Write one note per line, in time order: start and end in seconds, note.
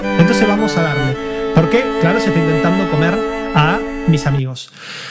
0.00 0.57 G3
0.00 1.15 D4
0.00 0.56 B4
0.00 0.58 G5
0.56 1.12 D3
0.56 4.38 A4
0.56 1.14 F#5
1.12 4.37 A3
1.12 4.39 C#4
1.12 4.39 E5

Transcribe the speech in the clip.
Entonces vamos a darle. Porque, claro, se está intentando comer a mis amigos.